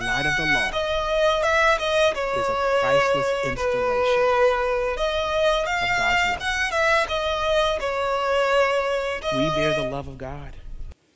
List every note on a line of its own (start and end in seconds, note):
0.00 0.71 F#5
0.72 1.42 D#5
1.42 1.78 E5
1.78 2.14 D#5
2.14 3.56 C#5
3.56 4.97 B4
4.97 5.66 D#5
5.66 6.36 F5
6.40 6.71 F#5
6.71 7.06 E5
7.08 7.79 D#5
7.80 9.21 C#5
9.21 9.92 D#5